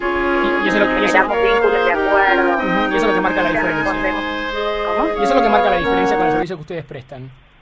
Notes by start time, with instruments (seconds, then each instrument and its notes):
0.00 bassoon C#4, clarinet F4, oboe G#4, flute C#5
0.64 bassoon C4, clarinet D#4, flute D#5
1.27 bassoon A#3, clarinet A#4, oboe C#5, flute F5
1.61 clarinet G#4, oboe C5
1.92 bassoon D#4, clarinet G4, oboe A#4, flute G5
2.26 bassoon C#4, clarinet F4
2.56 bassoon C4, clarinet D#4, oboe D#5
2.89 bassoon A#3, oboe C#5
3.22 bassoon G#3, oboe C5, flute G#5
3.57 oboe A#4
3.84 oboe C5
4.51 clarinet G#4, flute D#5
5.14 bassoon C#4, oboe C#5, flute F5
5.46 bassoon B3
5.80 bassoon A#3, clarinet C#4, flute F#5
6.12 clarinet D#4